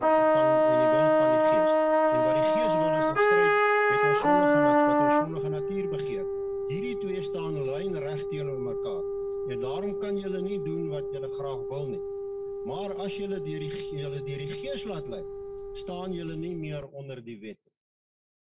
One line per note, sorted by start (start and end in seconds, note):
0.01 3.15 D#4
3.15 4.21 G#4
4.23 5.25 D4
5.25 16.83 G4